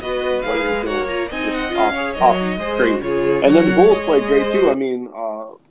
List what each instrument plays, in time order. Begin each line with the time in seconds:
0.00 cello B3, viola F#4, violin B4 D#5
0.41 cello A#3, viola G#4, violin F5
0.66 cello G#3
0.85 cello A#3, viola F#4, violin C#5 F#5
1.07 viola F4, violin A#5
1.28 cello C4, viola D#4, violin D#5 G#5
1.53 violin F#5
1.69 cello C#4, viola F4, violin F5
1.93 viola G#4, violin C#5
2.13 cello F#3, viola A#4, violin D#5
2.40 viola D#4
2.57 cello G#3, viola G#4, violin C5
2.81 viola F#4
3.01 cello C#3, viola F4, violin G#4 C#5
3.44 cello F#3, viola A#4, violin C#5 F#5
3.89 cello G#3, viola G#4, violin D#5
4.33 violin C5
4.54 viola F#4